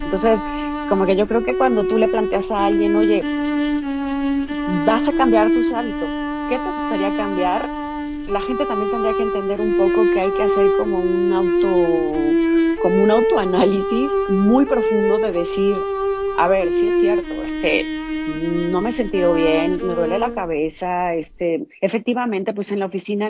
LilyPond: \new Staff \with { instrumentName = "viola" } { \time 4/4 \tempo 4 = 94 d'2 fis'2 | e'4 d'4 cis'4 d'4 | e'4 d'2.~ | d'4 g'2 f'4 |
g'4 f'2 e'4 | a'4 g'2 a'4 | g'2 f'4 dis'4~ | dis'2 d'4 ais4 | }